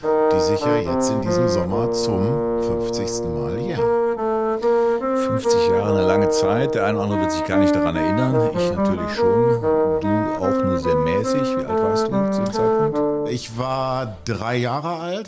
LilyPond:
\new Staff \with { instrumentName = "bassoon" } { \time 4/4 \tempo 4 = 144 dis4. d8 c4 f4 | ais,1~ | ais,4 ais4 a4 ais4 | c'4 ais4 dis2~ |
dis4 dis'4 d'4 dis'4 | dis8 f8 g8 gis8 ais4 dis4 | dis'4 c'4 b4 c'4 | a4 g4 a4 d4 | }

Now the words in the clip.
die sich ja jetzt in diesem Sommer zum 50. Mal jähren. 50 Jahre eine lange Zeit. Der eine oder andere wird sich gar nicht daran erinnern. Ich natürlich schon. Du auch nur sehr mäßig. Wie alt warst du zu dem Zeitpunkt? Ich war drei Jahre alt.